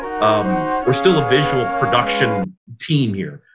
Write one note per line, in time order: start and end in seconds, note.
0.00 0.82 D#4
0.00 0.81 F#4
0.00 0.40 A#4
0.06 0.85 F#5
0.43 0.81 C5
0.81 1.22 C#4
0.81 1.62 G#4
0.81 2.01 C#5
0.81 2.44 F5
1.22 1.59 B3
1.59 1.99 A#3
1.59 2.42 C#4
2.01 2.41 G#3
2.01 2.44 B4